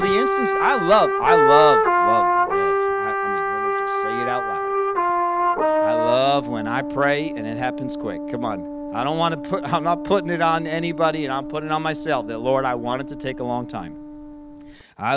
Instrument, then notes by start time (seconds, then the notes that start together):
trombone
0.00 G4
1.26 A4
1.85 F4
2.50 G4
4.95 F4
5.59 D#4
6.17 D4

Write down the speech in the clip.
the instance I love, I love, love, love. I, I mean, let me just say it out loud. I love when I pray and it happens quick. Come on. I don't want to put I'm not putting it on anybody and I'm putting it on myself that Lord, I want it to take a long time. I